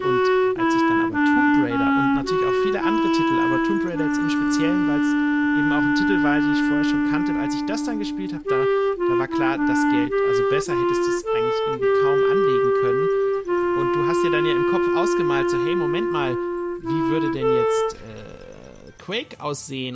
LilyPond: \new Staff \with { instrumentName = "clarinet" } { \time 4/4 \tempo 4 = 107 fis'4 e'4 d'4 cis'4 | fis'4 e'2 d'4~ | d'1~ | d'2. g'4 |
f'8 e'8 d'4 g'4 f'4 | a'4 g'2. | f'1~ | f'2 e'4 a'4 | }